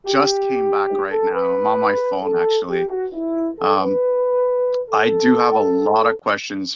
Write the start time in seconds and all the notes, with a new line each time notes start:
0.04 G4
1.10 A4
1.32 B4
2.22 A4
2.68 G4
2.89 F#4
3.12 E4
3.58 A4
3.79 B4
4.88 A4